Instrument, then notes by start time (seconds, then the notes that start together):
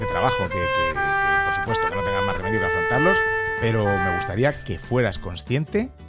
oboe
0.00 B4
0.49 C5
0.94 G4
1.68 A4
1.91 B4
2.41 A4
3.84 G4